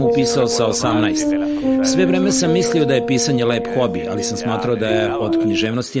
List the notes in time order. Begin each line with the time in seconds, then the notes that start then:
0.00 A#3
0.83 D#4
1.19 D4
1.62 C4
2.43 A#3
4.88 F4
5.26 E4